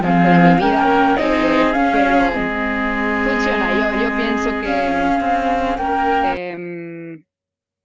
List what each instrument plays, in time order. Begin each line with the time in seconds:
0.00 cello F3, viola C4, oboe G#4, flute F5
0.58 cello A#3, viola C#4, oboe A#4, flute G5
1.17 cello C4, viola D#4, oboe G#4, flute D#5
1.72 viola C#4, cello C#4, flute F5
2.32 cello G#3, viola C4, flute D#5
4.64 cello C#4, viola C#4, flute F5
5.20 cello C4
5.76 cello A#3, oboe A#4, flute G5